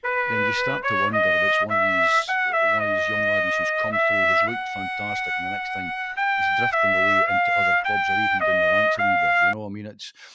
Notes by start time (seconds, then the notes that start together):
0.03 B4
0.82 C#5
1.12 D#5
1.69 E5
2.27 F#5
2.52 E5
2.80 D#5
3.92 E5
4.47 F#5
6.16 G5
6.72 E5
7.27 F5
7.84 G5
8.40 D#5
8.98 F5